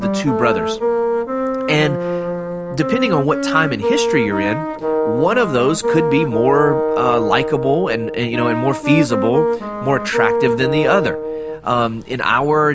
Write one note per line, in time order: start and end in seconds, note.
0.00 0.25 G3
0.25 0.75 A3
0.79 1.26 A#3
1.26 1.76 C4
1.77 2.78 F3
2.78 3.25 C4
3.25 3.76 C#4
3.81 4.28 A#3
4.28 4.79 D#4
4.80 5.28 D#3
5.28 5.78 G#3
5.81 6.29 A#3
6.29 8.30 D#3
8.32 8.82 D#4
8.82 9.08 D4
9.08 9.31 C4
9.31 9.56 A#3
9.59 10.10 G#3
10.11 10.58 A#3
10.58 11.59 D#3